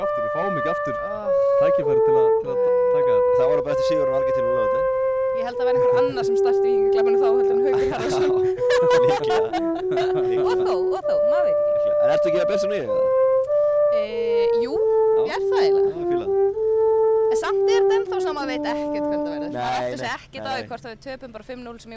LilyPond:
\new Staff \with { instrumentName = "horn" } { \time 4/4 \tempo 4 = 98 d''2 cis''4 a'4 | b'2 c''2~ | c''4 b'4 g'2~ | g'4 fis'4 b'4 a'8 e'8 |
fis'2 d''2~ | d''4 c''4 d''4 ais'4 | a'4 g'4 f'8 g'8 a'4~ | a'8 g'4 fis'8 d'2 | }